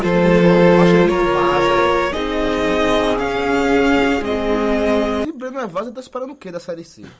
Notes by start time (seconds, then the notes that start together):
0.00 F3 F4 A4 C5
1.07 A#3 A#4 C#5
2.11 C4 D#4 G#4 D#5
3.18 C#4 F5
4.20 G#3 C4 D#5